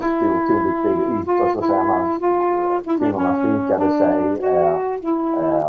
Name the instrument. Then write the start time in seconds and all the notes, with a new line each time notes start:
saxophone
0.00 E4
1.24 F4
1.57 E4
2.18 F4
2.84 E4
2.97 D4
3.13 C#4
3.75 D4
4.38 F#4
5.00 E4